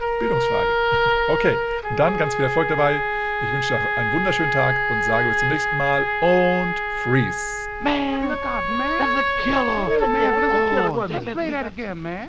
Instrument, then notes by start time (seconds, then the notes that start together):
oboe
0.00 A#4
1.83 G#4
8.21 C#5
9.99 A4